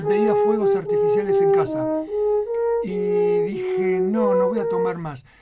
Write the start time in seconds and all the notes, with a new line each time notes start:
0.03 G#4
0.59 G4
0.85 G#4
1.23 G4
1.65 D#4
2.07 G#4
2.45 A#4
2.88 G#4
3.51 F#4
4.13 B4
4.53 A#4